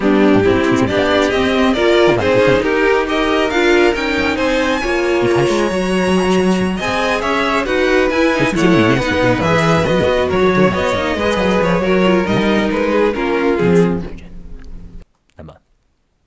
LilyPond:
<<
  \new Staff \with { instrumentName = "violin" } { \time 4/4 \tempo 4 = 137 g'2 d''4 dis''4 | d''4 c''4 ais'4 dis''4 | f''4 g''4 gis''2 | ais''2.~ ais''8 gis''8~ |
gis''8 e''4 fis''4 gis''4 fis''8~ | fis''4. e''4 dis''4 cis''8~ | cis''8 dis''2 cis''4. | dis''4 b'4 ais'4 gis'4 | }
  \new Staff \with { instrumentName = "violin" } { \time 4/4 d'4 e'4 g'2 | ais'4 gis'4 g'4 ais'4~ | ais'2 c''4 cis''4~ | cis''2.~ cis''8 dis''8~ |
dis''8 cis''4 b'2 cis''8~ | cis''8 b'2. ais'16 cis''16~ | cis''4. b'4. ais'4~ | ais'4. gis'8 f'2 | }
  \new Staff \with { instrumentName = "viola" } { \time 4/4 b4 c'4 d'4 c'4 | f'4 dis'2 g'4 | f'4 dis'2 f'4~ | f'4 fis'2~ fis'8 gis'8~ |
gis'4. fis'4 e'8 dis'8 e'8~ | e'8 dis'4 gis'4 fis'4.~ | fis'4 dis'8 gis'4. fis'8 f'8 | dis'2 cis'4 c'4 | }
  \new Staff \with { instrumentName = "cello" } { \time 4/4 g4 c'4 b4 c'4 | ais4 c'8 cis'8 dis'2 | d'4 cis'4 c'4 ais4~ | ais8 gis8 fis2~ fis8 c'8~ |
c'8 cis'4 dis'4 e'4 a8~ | a8 b4 e4 b4 fis8~ | fis8 b8 ais8 gis8 fis8 f8 fis4 | g4 gis4 ais4 f4 | }
>>